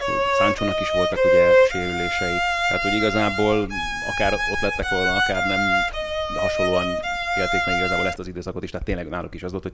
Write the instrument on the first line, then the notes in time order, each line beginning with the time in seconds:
violin
0.00 C#5
0.57 D#5
1.15 C5
1.69 F5
3.70 G#5
4.82 F#5
5.34 F5
5.93 D#5
7.02 F5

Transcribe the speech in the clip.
Száncsónak is voltak ugye sérülései. Tehát, hogy igazából akár ott lettek volna, akár nem hasonlóan élték meg igazából ezt az időszakot is, tehát tényleg náluk is az volt, hogy